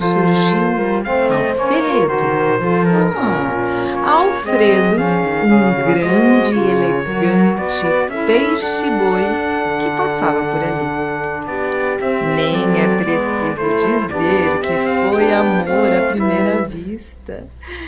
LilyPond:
<<
  \new Staff \with { instrumentName = "trumpet" } { \time 4/4 \tempo 4 = 115 c''2 f''8 dis''8 cis''4 | c''4. ais'2 cis''8~ | cis''8 dis''4 f''2 dis''8~ | dis''8 cis''2 d''4 e''8~ |
e''8 fis''2.~ fis''8~ | fis''2 d''4 e''4 | d''2 c''4 d''4 | e''8 f''8 g''4 f''4 e''4 | }
  \new Staff \with { instrumentName = "horn" } { \time 4/4 a'4. ais'8 c''4. ais'8~ | ais'4 a'4 f'2~ | f'8 gis'2 cis''4 c''8~ | c''8 gis'4 ais'4 b'4 a'8~ |
a'1~ | a'2 g'2 | a'4 b'4 a'4 g'4~ | g'2 c''4 b'4 | }
  \new Staff \with { instrumentName = "saxophone" } { \time 4/4 f'2 c'4 cis'8 f'8 | fis'4 f'8 dis'8 cis'2~ | cis'8 c'4 cis'4 gis'8 fis'16 gis'16 fis'8~ | fis'8 f'4 fis'2 e'8~ |
e'8 d'2.~ d'8~ | d'2. c'4~ | c'4 b4 e'4 d'4 | c'4 d'4 c'4 e'4 | }
  \new Staff \with { instrumentName = "cello" } { \time 4/4 f4. g8 a4 ais4 | dis4 f4 ais,4. ais8~ | ais8 gis8 fis8 f8 dis8 cis4 gis8~ | gis8 cis4 fis4 b4 cis'8~ |
cis'8 d'2 d4.~ | d2 b4 c'4 | fis4 gis4 a4 b4 | c'4 b4 a4 g4 | }
>>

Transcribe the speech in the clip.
surgiu Alfredo. Ah, Alfredo, um grande e elegante peixe-boi que passava por ali. Nem é preciso dizer que foi amor à primeira vista.